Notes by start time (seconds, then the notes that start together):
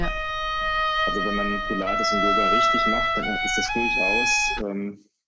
0.02 D#5
1.85 E5
3.22 F#5
3.68 G#5